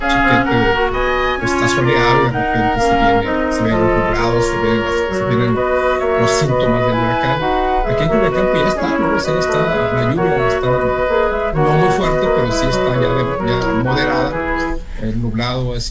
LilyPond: <<
  \new Staff \with { instrumentName = "flute" } { \time 4/4 \tempo 4 = 130 f''4 fis''4 gis''2 | ais''4 fis''4 f''4 dis''4~ | dis''4 cis''2. | dis''4 e''4 dis''4 gis''4 |
fis''4 e''4 dis''4 cis''4 | dis''4 e''4 fis''8 e''8 dis''4~ | dis''8 e''8 fis''4 dis''4 e''8 dis''8 | cis''2 b'2 | }
  \new Staff \with { instrumentName = "oboe" } { \time 4/4 gis'4 ais'4 dis''4 cis''4 | d''4 ais'2. | a'4 ais'2. | b'4 cis''4 b'2~ |
b'4. cis''8 b'4 gis'8 ais'8 | b'2 cis''4 b'4~ | b'4 cis''4 b'2~ | b'4 ais'4 fis'4 gis'4 | }
  \new Staff \with { instrumentName = "clarinet" } { \time 4/4 cis'4. fis'4. f'4~ | f'4 dis'4 cis'4 dis'4 | f'2. fis'4~ | fis'2. e'4 |
fis'4 gis'8 fis'4. e'4 | fis'4 gis'4 fis'2 | gis'4 fis'2 e'8 fis'8 | gis'4 fis'8 e'8 dis'4 e'4 | }
  \new Staff \with { instrumentName = "bassoon" } { \time 4/4 cis'8 c'8 ais4 b4 cis'4 | ais4 dis'4 ais4 c'4 | f4 ais2 fis4 | b4 ais4 b4 e'4 |
dis'4 gis8 ais8 b4 cis'4 | b8 a8 gis4 ais4 b4 | ais8 gis8 ais4 b8 ais8 gis8 fis8 | e4 fis4 b,4 e4 | }
>>